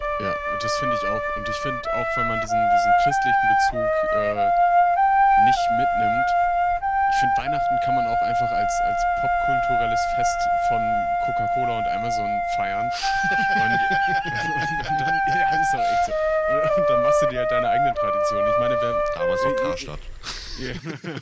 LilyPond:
\new Staff \with { instrumentName = "flute" } { \time 4/4 \tempo 4 = 97 d''2. e''4 | f''4 g''4 dis''4 f''4 | g''4 f''2 g''4 | f''1~ |
f''1~ | f''4 g''2 gis''4 | g''4. f''8 dis''4 d''4 | dis''8 f''8 d''2 c''4 | }